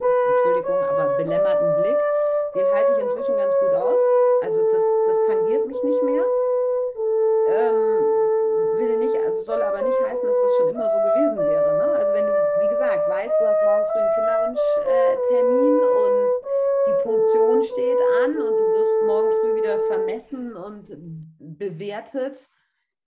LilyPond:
\new Staff \with { instrumentName = "horn" } { \time 4/4 \tempo 4 = 95 b'4 cis''4 d''2 | cis''8. b'16 cis''4 b'4 a'4~ | a'4 b'2 a'4~ | a'2. d''8 c''8 |
b'4 e''4 d''2~ | d''4 dis''4 e''4 d''8 c''8 | b'2 cis''4 a'4 | b'4 a'2. | }